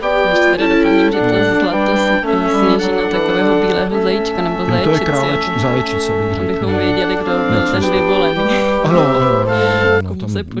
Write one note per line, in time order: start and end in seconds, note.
0.00 0.56 B3
0.00 0.29 G4
0.00 0.57 D5
0.00 0.57 G5
0.31 0.58 F4
0.57 1.13 C#4
0.57 1.12 E4
0.57 1.68 A4
0.57 0.83 A5
0.83 1.11 G5
1.12 2.23 D4
1.12 1.69 D4
1.12 1.67 F#5
1.69 2.21 G3
1.69 2.25 B4
1.69 2.26 G5
2.21 2.49 A3
2.21 2.78 C#4
2.21 7.81 A4
2.21 2.78 E5
2.52 2.79 G3
2.78 3.08 F#3
2.78 3.89 D4
2.78 3.89 F#5
3.10 3.36 E3
3.36 3.89 D3
3.89 6.67 A3
3.89 6.67 C#4
3.89 6.67 E5
6.67 8.34 D4
6.67 7.25 D4
6.67 7.23 F#5
7.25 7.79 C4
7.25 7.80 F5
7.79 8.34 B3
7.79 8.35 G4
7.79 8.89 G5
8.34 8.90 G3
8.34 9.46 G4
8.34 8.89 B4
8.89 9.18 C4
8.89 10.00 C5
8.89 9.45 E5
9.19 9.44 B3
9.44 10.00 A3
9.44 10.01 A4
9.44 10.01 F5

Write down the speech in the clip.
Já ještě teda doplním, že no. to zlato eh, sněží na takového bílého zajíčka nebo zaječici. To je králeč, aby, zaječice, bych řekl. Abychom no. věděli, kdo byl no, ten vyvolený. Ano, ano, ano, ano. ano tam, se